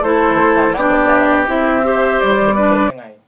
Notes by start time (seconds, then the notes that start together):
0.00 A3 E4 A4 C5
0.72 B3 D4 G4 D5
1.46 C4 E4 E5
1.83 G4 C5
2.20 G3 D5
2.55 D4 B4